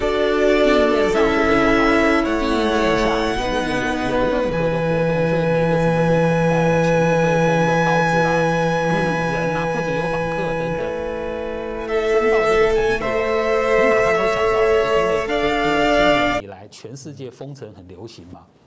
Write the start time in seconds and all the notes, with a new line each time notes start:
0.00 D4 F#4 A4 D5
1.12 C#4 E4 E5
2.23 A3 C#5 F#5
3.37 B3 D#4 B4
4.50 E3 E4 G#5
10.76 A3
11.87 A4 E5
12.75 G#5
13.00 A4 C5 E5
14.15 C#5
15.27 D4 D5 F5